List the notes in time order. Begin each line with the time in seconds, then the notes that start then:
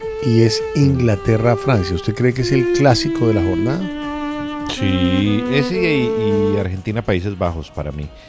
0.00 A4
0.94 G4
2.39 F4
2.87 E4
3.80 D4
4.76 C4
5.24 B3
5.73 A3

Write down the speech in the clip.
y es Inglaterra-Francia. ¿Usted cree que es el clásico de la jornada? Sí, ese y, y Argentina Países Bajos para mí.